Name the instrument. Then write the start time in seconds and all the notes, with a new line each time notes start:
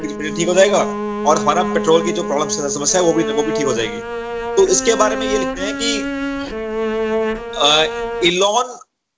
cello
0.00 G#3
2.88 A3
3.82 A#3
4.67 C4
5.57 C#4
6.50 A3
7.36 A#3